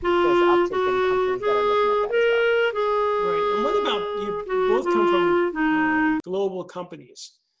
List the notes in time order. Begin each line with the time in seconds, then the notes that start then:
0.02 F4
0.69 F#4
1.39 G#4
2.09 A#4
2.72 G#4
4.46 F#4
4.82 F4
5.52 D#4